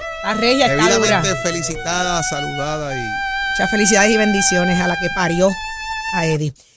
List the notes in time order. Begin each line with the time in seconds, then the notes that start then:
0.00 E5
1.73 F#5
2.88 G5
5.47 A5